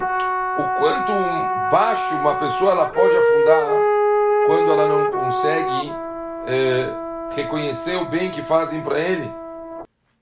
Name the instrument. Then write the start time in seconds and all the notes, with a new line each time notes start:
trombone
0.00 F#4
2.94 A#4
3.66 G#4
5.12 F#4
5.84 E4